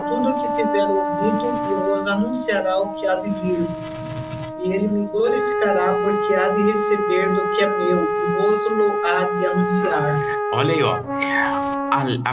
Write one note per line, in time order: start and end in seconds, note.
0.00 2.09 D4
2.09 5.23 D#4
5.23 11.02 G#4
11.03 12.07 C#4